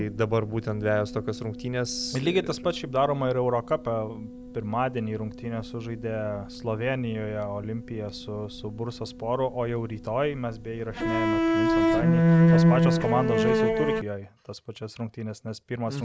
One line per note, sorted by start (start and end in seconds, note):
0.00 11.00 B3
11.00 12.00 E4
12.00 13.00 E3
13.02 14.01 A3